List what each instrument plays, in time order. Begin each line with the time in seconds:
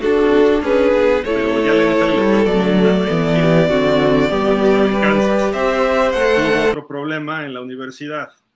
0.00 viola D4, cello D4, violin F#4 A4
0.61 cello C#4, violin G#4 B4
0.93 cello B3
1.24 cello A3, viola E4, violin A4 C#5
2.15 cello G3
2.45 cello F#3, viola A3, violin D5
3.08 cello E3, viola B3
3.40 violin G4
3.69 cello D3, viola C4, violin F#4
4.29 cello G3, viola B3, violin G4
4.92 viola G4, violin B4
5.52 cello C4, violin C5 E5
6.11 cello A3, viola A4, violin F#5